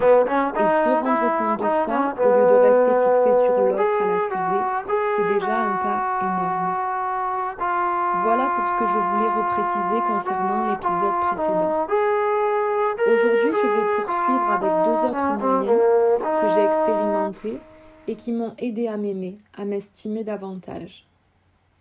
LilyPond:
\new Staff \with { instrumentName = "trombone" } { \time 4/4 \tempo 4 = 111 b8 cis'8 dis'4 e'4 dis'8 cis'8 | b2. gis'4 | fis'4 gis'4 fis'2~ | fis'2 f'2~ |
f'2. fis'4 | f'4 dis'4 gis'2 | ais'4 gis'4 f'4 dis'4 | cis'8 c'8 ais4 dis'2 | }